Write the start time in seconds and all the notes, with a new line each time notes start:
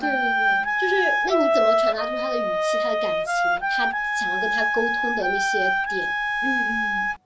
0.00 G5
0.64 G#5
1.29 E5
1.96 D#5
3.26 F5
3.60 G5
3.92 G#5
5.21 G5
5.85 G#5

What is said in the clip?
对对对，就是那你怎么传达出他的语气、他的感情，他想要跟他沟通的那些点？嗯嗯。